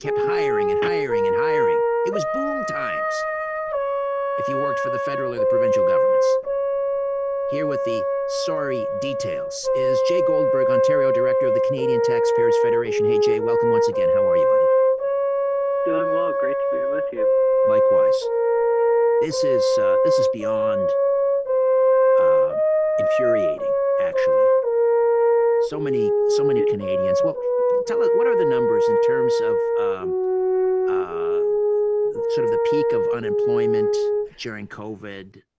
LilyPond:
\new Staff \with { instrumentName = "horn" } { \time 4/4 \tempo 4 = 56 gis'4 ais'4 dis''4. cis''8~ | cis''4 c''4 cis''2~ | cis''4 c''2 ais'4 | gis'8 ais'8 c''4 cis''2 |
c''4 ais'4 c''4 cis''4 | c''4 dis''4 cis''8 c''8 ais'4 | gis'4 cis''8 b'8 ais'2 | fis'4 gis'4 ais'4 gis'4 | }